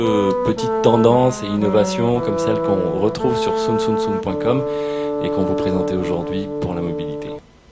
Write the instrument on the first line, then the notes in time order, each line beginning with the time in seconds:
bassoon
0.00 B3
0.56 A3
1.08 G#3
1.59 F#3
2.13 E3
3.17 A3
4.23 D3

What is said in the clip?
petites tendances et innovations comme celles qu'on retrouve sur sunsunsun.com et qu'on vous présentait aujourd'hui pour la mobilité.